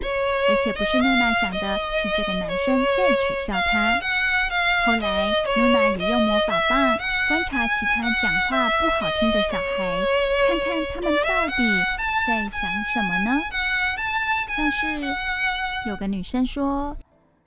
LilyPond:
\new Staff \with { instrumentName = "violin" } { \time 4/4 \tempo 4 = 120 cis''4. dis''8 f''4 dis''4~ | dis''4 cis''2 f''4 | fis''4 f''4 dis''4 cis''4 | dis''4 e''4 fis''4 gis''4 |
fis''4 e''4 dis''4 cis''4~ | cis''2 d''8 e''8 fis''4 | a''4 gis''2 fis''4 | a''4 gis''4 fis''2 | }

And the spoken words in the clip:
而且不是露娜想的，是这个男生在取笑他。后来，露娜也用魔法棒观察其他讲话不好听的小孩，看看他们到底在想什么呢？像是有个女生说